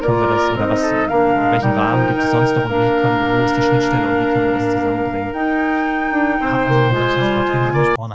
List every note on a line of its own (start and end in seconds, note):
0.00 0.54 A#3
0.00 0.58 F4
0.00 0.80 A#4
0.00 0.55 D5
0.54 1.07 C4
0.54 1.11 D#4
0.54 1.08 D#5
0.81 1.08 A4
1.08 1.34 A#3
1.08 1.59 D4
1.08 6.40 A#4
1.08 1.61 F5
1.34 1.61 G#3
1.59 1.87 G3
1.59 2.65 D#4
1.59 2.67 G5
1.89 2.15 F3
2.15 2.66 D#3
2.66 5.31 A#3
2.66 5.35 D4
2.66 5.33 F5
5.32 6.11 D#4
5.32 6.92 D#4
5.32 6.92 G5
6.11 6.37 D4
6.40 6.67 C4
6.40 7.73 C5
6.68 6.91 A#3
6.91 7.17 G#3
6.91 7.96 F4
6.91 7.96 G#5
7.19 7.45 G3
7.46 7.73 G#3
7.73 7.96 A#3
7.73 7.96 D5